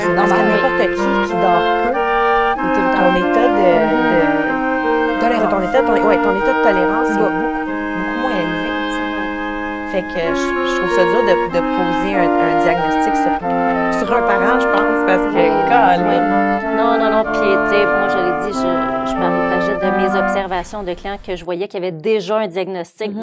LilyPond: <<
  \new Staff \with { instrumentName = "flute" } { \time 4/4 \tempo 4 = 94 c''2 f''4 g''4 | gis''8 g''8 f''4 g''2 | f''2 g''2 | gis''1~ |
gis''4 ais''4 gis''4 f''4 | g''4 f''8 dis''8 d''2 | g''4 f''4 e''4 d''4~ | d''4 e''4 d''2 | }
  \new Staff \with { instrumentName = "oboe" } { \time 4/4 a'4. ais'8 c''4 d''4 | c''4. ais'4. c''4~ | c''4 ais'2. | c''1 |
cis''2 c''4 ais'4~ | ais'4 a'4 f'2 | ais'4 a'4. g'8 f'4~ | f'4 e'4 a'4 g'8 f'8 | }
  \new Staff \with { instrumentName = "clarinet" } { \time 4/4 f'2. ais'4 | dis'4 f'4 dis'2~ | dis'4 d'4 dis'2~ | dis'1 |
f'2 dis'4 f'4 | dis'8 d'8 c'4 ais8 c'8 d'4~ | d'8 cis'8 d'4 cis'4 a4 | b4 c'2 b4 | }
  \new Staff \with { instrumentName = "bassoon" } { \time 4/4 f4. g8 a4 ais4 | c'4 d'4 dis'8 d'8 c'8 ais8 | gis4 ais4 dis2 | gis1 |
cis'8 c'8 ais4 c'4 d'4 | dis'4 f4 ais2 | e4 f8 g8 a4 d4~ | d4 c4 f4 g4 | }
>>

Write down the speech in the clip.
c'est Parce que normal. oui. n'importe qui qui dort peu, Mais ton état de, Mhm. de- pas Tolérance. ton état, ton, ouais, ton état de tolérance est beaucoup, beaucoup moins élevé. tu sais. Ouais. Fait que je, trouve ça dur de, de poser un, un diagnostic sur, sur un parent, je pense, parce que, Oui, Caroline, Non, non, non. Puis, tu sais, moi, je l'ai dit, je, je partageais de mes observations de clients que je voyais qu'il y avait déjà un diagnostic Mhm.